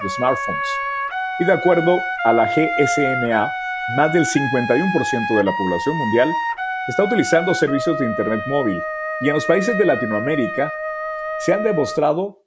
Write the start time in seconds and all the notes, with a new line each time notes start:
0.00 C#5
1.11 F#5
2.18 F5
3.30 F#5
4.34 G#5
5.45 A#5
6.57 F#5
7.67 D#5